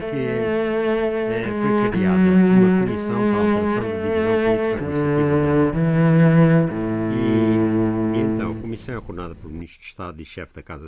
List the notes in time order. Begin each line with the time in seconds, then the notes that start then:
0.00 A3
1.45 G#3
1.94 F#3
2.87 G#3
3.81 A3
4.79 D3
5.73 E3
6.70 A2